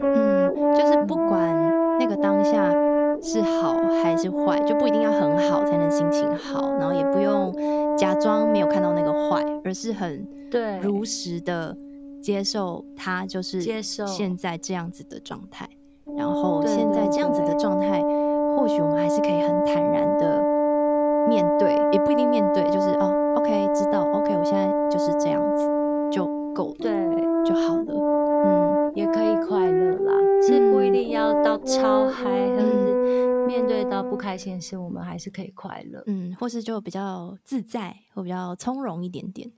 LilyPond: \new Staff \with { instrumentName = "horn" } { \time 4/4 \tempo 4 = 56 cis'8 d'8 e'4 d'4 e'4 | d'2 cis'4 d'4~ | d'4 cis'2.~ | cis'2. d'4~ |
d'1~ | d'1~ | d'4 e'4 d'4 e'8 fis'8 | g'4 d'8 c'8 b2 | }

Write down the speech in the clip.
嗯，就是不管那个当下是好还是坏，就不一定要很好才能心情好，然后也不用假装没有看到那个坏，而是很对。如实的。接受他就是接受现在这样子的状态，然后现在这样子的状态，或许我们还是可以很坦然的 面对，也不一定面对，就是哦，OK，知道，OK，我现在就是这样子 就够了，对，就好了，嗯，也可以快乐啦，是不一定要到超嗨，或者是。面对到不开心的事，我们还是可以快乐，嗯，或是就比较自在，或比较从容一点点。